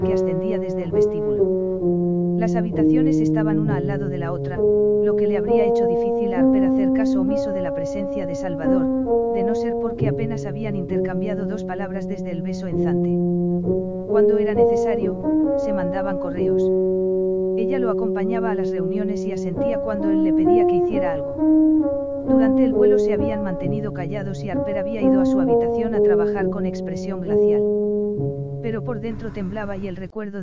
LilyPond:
\new Staff \with { instrumentName = "tuba" } { \time 4/4 \tempo 4 = 66 fis4 gis8 fis8 f4 dis4 | cis4 gis4 ais4 c'4 | cis'4. c'8 ais4 cis4 | fis2 f4 fis8 gis8 |
ais8 fis16 dis'16 cis'4 fis2~ | fis4. cis'8 dis'8 f'8 cis'8 dis'8 | cis'8 c'8 gis8 cis'8 cis4 cis'8 c'8 | ais8 gis8 fis4 gis4 cis4 | }